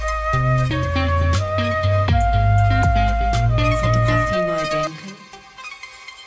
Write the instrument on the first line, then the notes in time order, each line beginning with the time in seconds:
flute
0.00 D#5
0.70 C#5
1.38 D#5
2.11 F5
3.49 D#5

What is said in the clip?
Fotografie neu denken.